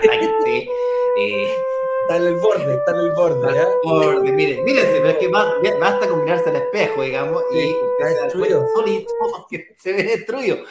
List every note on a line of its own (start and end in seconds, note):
0.00 0.65 A4
0.66 1.30 B4
1.30 2.59 C5
2.59 3.23 D5
3.23 3.87 B4
3.87 4.51 G4
4.55 5.16 C5
5.16 6.76 B4
6.76 7.08 A4
7.10 8.37 B4
8.37 9.01 A4
9.05 9.34 A#4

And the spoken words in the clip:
verdad que usted. Eh, está en el borde, está en el borde. Está en el borde, miren, mírense, pero es que basta con mirarse al espejo, digamos, y usted se da cuenta solito que se ve destruido.